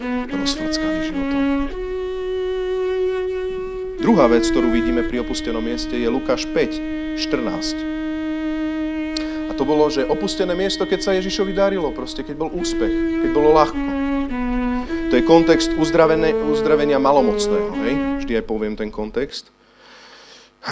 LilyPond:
\new Staff \with { instrumentName = "viola" } { \time 4/4 \tempo 4 = 105 b8 cis'8 dis'4 cis'4 fis'4~ | fis'2. e'4~ | e'4 dis'2.~ | dis'1~ |
dis'1~ | dis'2 e'2 | cis'4 b4 e'2 | a2 gis4 cis'4 | }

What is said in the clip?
rozfrckaný životom. Druhá vec, ktorú vidíme pri opustenom mieste, je Lukáš 5, 14. A to bolo, že opustené miesto, keď sa Ježišovi darilo, proste keď bol úspech, keď bolo ľahko. To je kontext uzdravenia malomocného, hej? Vždy aj poviem ten kontext